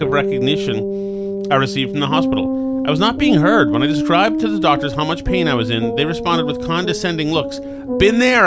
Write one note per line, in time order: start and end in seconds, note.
0.00 2.09 G3
2.09 3.14 C4
3.17 4.21 D4
4.21 4.72 D#4
4.72 5.25 C#4
5.26 5.78 B3
5.80 6.30 A#3
6.30 6.82 B3
6.82 7.34 G#3
7.34 7.87 C#4
7.87 8.40 B3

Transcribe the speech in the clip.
of recognition I received from the hospital. I was not being heard. When I described to the doctors how much pain I was in, they responded with condescending looks. Been there,